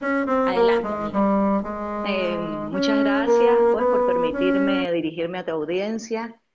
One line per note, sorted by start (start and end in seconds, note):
0.01 0.26 C#4
0.26 0.53 C4
0.54 0.81 A#3
0.82 1.09 G#3
1.12 1.62 G3
1.62 2.71 G#3
2.71 3.25 C#4
3.25 3.77 A#3
3.77 4.31 B3
4.32 4.85 C#4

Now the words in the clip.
Adelante, amiga. Eh, muchas gracias, pues, por permitirme dirigirme a tu audiencia.